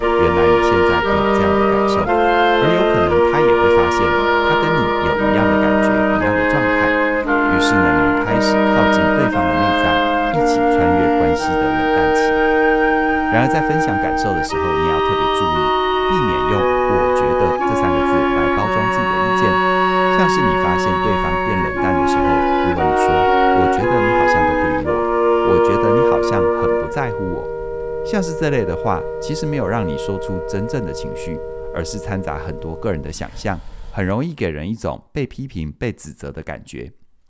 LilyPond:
<<
  \new Staff \with { instrumentName = "flute" } { \time 4/4 \tempo 4 = 58 d''4 dis''4 f''8 dis''8 d''4~ | d''4 dis''4 c''4 ais'4 | dis''4 f''2 g''4~ | g''2 ais''2 |
gis''2 ais''2~ | ais''4 gis''4 fis''4 gis''4 | d''2 dis''2~ | dis''1 | }
  \new Staff \with { instrumentName = "oboe" } { \time 4/4 ais'2 c''4 ais'4~ | ais'2 gis'4 f'4 | ais'4 c''4 ais'2~ | ais'2 dis''2~ |
dis''4 cis''2.~ | cis''4. b'8 ais'4 gis'4 | ais'1~ | ais'1 | }
  \new Staff \with { instrumentName = "clarinet" } { \time 4/4 f'4 g'4 f'2~ | f'4 dis'2 d'4 | dis'2 d'4 dis'4~ | dis'2 g'4 fis'4~ |
fis'4 f'4 fis'2~ | fis'4 f'4 fis'4 f'8 dis'8 | f'2 g'2~ | g'1 | }
  \new Staff \with { instrumentName = "bassoon" } { \time 4/4 ais4 g4 a4 ais4 | gis4 g4 gis2 | g4 gis4 ais4 dis4~ | dis2 dis'2 |
b4 cis'4 fis2~ | fis4 cis'4 dis'8 cis'8 b4 | ais2 dis2~ | dis1 | }
>>